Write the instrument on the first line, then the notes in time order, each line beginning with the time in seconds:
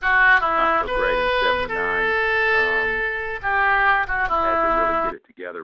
oboe
0.02 F#4
0.40 E4
0.86 B4
1.68 A4
3.42 G4
4.07 F#4
4.28 E4